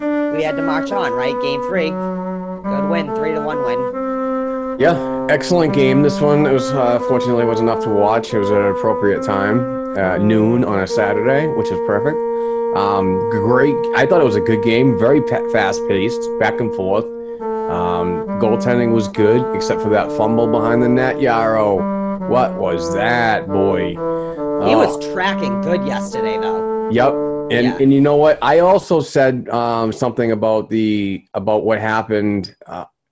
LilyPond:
\new Staff \with { instrumentName = "bassoon" } { \time 4/4 \tempo 4 = 69 d'8 cis'8 b4 fis4 g8 a8 | b8 c'4 c4 g4 c'8 | b8 a4 b4 c'4 f8~ | f8 ais2.~ ais8~ |
ais1 | a4 g4 a4 d4~ | d4 g8 fis8 e4 d8 e8 | d4 g4 a4 d4 | }